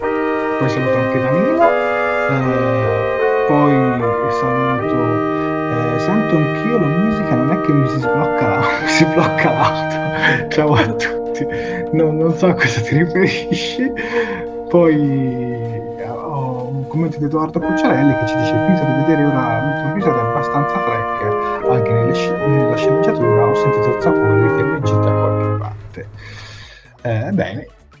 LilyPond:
<<
  \new Staff \with { instrumentName = "trumpet" } { \time 4/4 \tempo 4 = 75 dis''2 f''4 dis''4~ | dis''4 d''4 dis''2~ | dis''2 f''4 g''4~ | g''4 f''2.~ |
f''1~ | f''2 g''2~ | g''4 d''2 dis''4~ | dis''4 c''4 ais'4 gis'4 | }
  \new Staff \with { instrumentName = "horn" } { \time 4/4 ais'4 c''4 d''4 c''4~ | c''4 ais'2.~ | ais'1~ | ais'1~ |
ais'1~ | ais'1~ | ais'1 | gis'8 g'8 gis'4 g'4 dis'4 | }
  \new Staff \with { instrumentName = "trombone" } { \time 4/4 g'2 gis'4 g'4 | fis'4 f'4 g'2~ | g'2 d'4 dis'4~ | dis'4 d'2.~ |
d'1~ | d'2 dis'2~ | dis'4 f'2 ais4 | dis'2~ dis'8 cis'8 c'4 | }
  \new Staff \with { instrumentName = "tuba" } { \time 4/4 dis'4 c'4 b4 c'8 ais8 | a4 ais4 dis2~ | dis4 dis'4 ais4 dis4~ | dis4 ais2.~ |
ais1~ | ais2 dis'4 dis4~ | dis4 ais4. gis8 g8 f8 | dis4 gis4 dis4 gis,4 | }
>>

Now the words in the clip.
poi saluto anche Danilo, eh, poi saluto, eh, sento anch'io la musica, non è che mi si sblocca, la, mi si blocca l'auto, ciao a tutti, no, non so a cosa ti riferisci, poi eh, ho un commento di Edoardo Cucciarelli che ci dice: Finito di vedere ora l'ultimo episodio, è abbastanza track anche nelle sc- nella sceneggiatura. Ho sentito il sapore di TNG da qualche parte. Eh, bene,